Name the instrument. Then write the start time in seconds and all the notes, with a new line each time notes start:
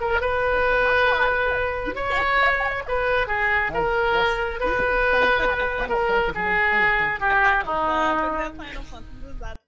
oboe
0.00 A#4
0.21 B4
1.95 C#5
2.87 B4
3.27 G#4
3.74 A#4
4.60 B4
5.88 A#4
6.35 G#4
7.20 G4
7.65 D#4